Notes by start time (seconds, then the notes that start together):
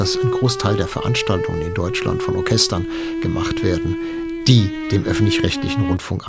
0.01 F#4
0.44 G4
0.95 A4
1.84 F#4
2.73 E4
4.56 D#4
5.04 E4
5.51 C#4